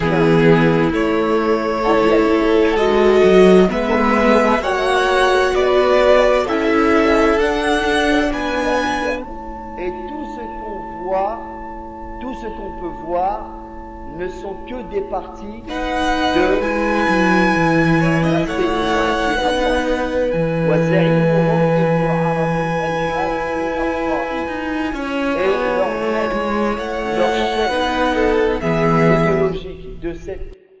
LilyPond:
<<
  \new Staff \with { instrumentName = "violin" } { \time 4/4 \tempo 4 = 65 gis'4 cis''2 dis''4 | e''4 fis''4 d''4 e''4 | fis''4 gis''4 a''2~ | a''1~ |
a''4 fis''4 gis''2 | fis''2 gis''2~ | gis''1~ | gis''4 fis''2 e''4 | }
  \new Staff \with { instrumentName = "violin" } { \time 4/4 e'2 a'2 | b'4 cis''4 b'4 a'4~ | a'4 b'4 cis''2~ | cis''1~ |
cis''4 b'2~ b'8 cis''16 dis''16 | cis''4 b'2.~ | b'2. cis''4~ | cis''2 b'8 a'8 gis'4 | }
  \new Staff \with { instrumentName = "viola" } { \time 4/4 b4 a4 e'4 fis'4 | b4 fis'2 e'4 | d'2 e'2~ | e'1~ |
e'4 dis'4 e'2~ | e'4 dis'4 e'2~ | e'1~ | e'2 dis'4 b4 | }
  \new Staff \with { instrumentName = "cello" } { \time 4/4 e4 a2 gis8 fis8 | gis4 ais4 b4 cis'4 | d'4 b4 a2~ | a1~ |
a2 gis8 fis8 e4 | a4 b4 e2~ | e4 e'4. dis'8 cis'8 b8 | a8 gis8 a4 b4 e4 | }
>>